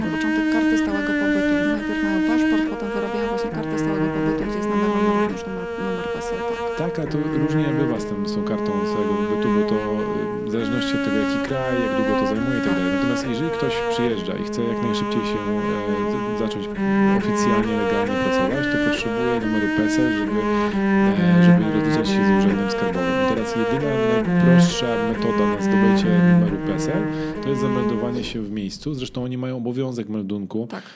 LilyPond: \new Staff \with { instrumentName = "cello" } { \time 4/4 \tempo 4 = 68 dis'4 d'4 dis'4 ais4 | dis4 gis4 ais2 | dis4 gis2. | cis'4 c'4 cis'4 ais4 |
gis2. g8 gis8 | ais8 c'8 d'8 ais8 dis'4 gis8 g8 | f8 dis8 g8 ais8 c'8 ais8 a8 f8 | ais8 gis8 g8 f8 dis4 gis4 | }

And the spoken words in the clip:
na początek karty stałego pobytu. Najpierw mają paszport, potem wyrabiają właśnie kartę stałego pobytu, gdzie jest nadawany również numer, numer PESEL, tak. Tak, ale to różnie bywa z, tym, z tą kartą stałego pobytu, bo to y, w zależności od tego, jaki kraj, jak długo to zajmuje i tak, Tak. dalej. Natomiast jeżeli ktoś przyjeżdża i chce jak najszybciej się e, zacząć oficjalnie, legalnie pracować, to potrzebuje numeru PESEL, żeby, e, żeby rozliczać się z Urzędem Skarbowym. I teraz jedyna, najprostsza metoda na zdobycie numeru PESEL to jest zameldowanie się w miejscu. Zresztą oni mają obowiązek meldunku Tak.